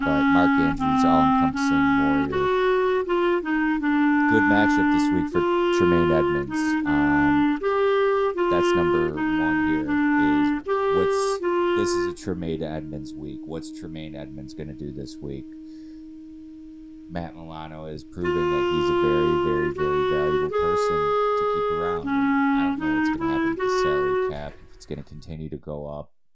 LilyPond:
\new Staff \with { instrumentName = "clarinet" } { \time 4/4 \tempo 4 = 79 cis'4 c'4 cis'4 fis'4 | f'8 dis'8 d'2 f'4~ | f'8 dis'8 d'4 g'4 f'4 | dis'4 d'4 g'4 f'4 |
dis'1~ | dis'1 | f'2 fis'4 gis'4~ | gis'4 cis'4 dis'8 e'8 fis'4 | }